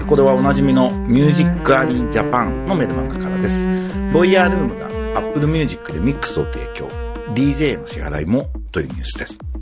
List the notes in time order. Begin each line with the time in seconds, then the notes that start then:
0.02 G3
1.19 F3
1.56 D#3
1.97 D3
2.36 C3
3.11 F#3
3.91 G3
4.69 A3
5.47 A#3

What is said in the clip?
これはおなじみのミュージックアリージャパンのメルマンガからです。ボイヤールームが Apple Music でミックスを提供。DJ の支払いもというニュースです。